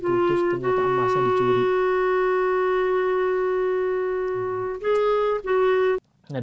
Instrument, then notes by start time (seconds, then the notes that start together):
clarinet
0.00 F4
0.60 F#4
4.80 G#4
5.43 F#4